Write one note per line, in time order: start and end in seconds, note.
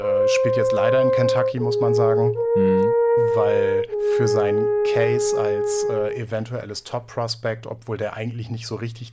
0.00 1.56 C5
1.57 2.34 G#4
2.35 3.89 A#4
3.89 6.22 G#4